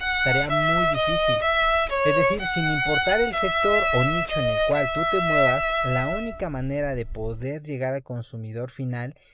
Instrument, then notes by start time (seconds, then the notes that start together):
violin
0.00 F#5
0.49 E5
0.94 D#5
1.41 E5
1.89 C#5
2.39 F#5
3.32 E5
4.28 D#5
4.73 E5